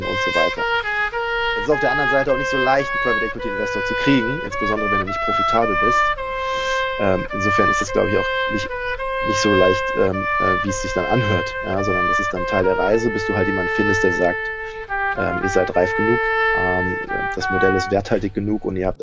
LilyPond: \new Staff \with { instrumentName = "oboe" } { \time 4/4 \tempo 4 = 107 c''4 ais'8 gis'8 ais'4 gis'4 | c''4 cis''4 b'2 | cis''8 d''8 e''4 d''4 c''4~ | c''4 d''4 c''4. b'8 |
c''2 d''4 c''4~ | c''4 d''4 c''8 ais'8 a'4~ | a'2~ a'8 g'8 f'8 g'8 | a'2~ a'8 g'8 fis'4 | }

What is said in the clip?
mhm. und so weiter. Es ist auf der anderen Seite auch nicht so leicht, einen Private Equity Investor zu kriegen, insbesondere wenn du nicht profitabel bist. Ähm, insofern ist es, glaube ich, auch nicht nicht so leicht, ähm, äh, wie es sich dann anhört, ja, sondern das ist dann Teil der Reise, bis du halt jemanden findest, der sagt, ähm, ihr seid reif genug, ähm, das Modell ist werthaltig genug und ihr habt